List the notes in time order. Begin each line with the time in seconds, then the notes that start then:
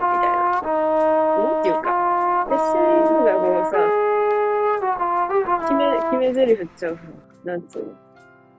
0.00 F4
0.63 D#4
1.84 F4
2.49 D#4
3.73 G#4
4.81 F#4
4.98 F4
5.29 G4
5.45 F4
5.60 E4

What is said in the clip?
みたいな。ん？っていうか、で、シェインがこうさ、決め、決め台詞っちゃう。なんつうの。